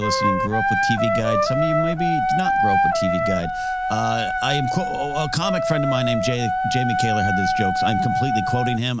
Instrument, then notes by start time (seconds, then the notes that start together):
flute
0.00 C5
0.50 G5
0.97 E5
1.22 D5
1.45 E5
1.96 F#5
2.44 G5
2.92 E5
3.41 F#5
5.39 E5
6.35 F#5